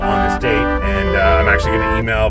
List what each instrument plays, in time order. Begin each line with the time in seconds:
0.00 bassoon G3, clarinet B3, oboe D4, flute G4
0.40 bassoon B3, clarinet D4, oboe G4, flute D5
0.80 bassoon G3, clarinet G4, oboe B4
1.03 bassoon F3
1.20 bassoon E3, clarinet G#4, flute E5
1.43 flute D5
1.61 bassoon A3, clarinet E4, oboe A4, flute C5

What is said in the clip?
on this date, and uh, I'm actually going to email